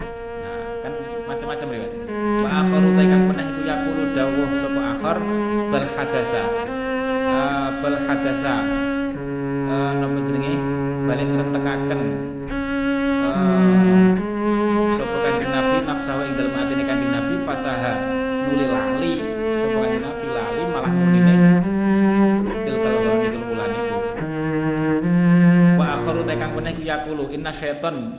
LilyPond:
\new Staff \with { instrumentName = "cello" } { \time 4/4 \tempo 4 = 72 ais2~ ais8 gis8 fis4 | cis'2 gis4 ais4 | c'4 cis'2 cis4~ | cis2. cis'4 |
fis4 gis4 ais8 c'8 cis'4~ | cis'4 c'2 a4 | ais4 f4 g4 a4 | ais4 dis4 f4 ais,4 | }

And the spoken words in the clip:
Nah, kan macam-macam riwayat. Wa akharu ta kang meneh iku yaqulu dawuh sapa akhir bal hadasa. Uh, bal hadasa uh, napa jenenge? Balik ngrentekaken. Uh, sapa Kanjeng Nabi? Nafsahu ing dalem atine Kanjeng Nabi fasaha nuli lali. Sapa kanjeng Nabi? Lali malah munine tilkal ghoronikul ulaniku wa akharu tekang meneh ku yakulu inna syaiton